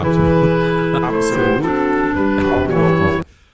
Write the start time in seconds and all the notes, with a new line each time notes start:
0.00 E3 E4 G#4 B4
1.06 A3 A4 C5
1.35 B3 G4
1.60 C4 D4 F#4 A4
2.15 G3 G4 B4
2.43 F#3
2.69 E3 E4 C#5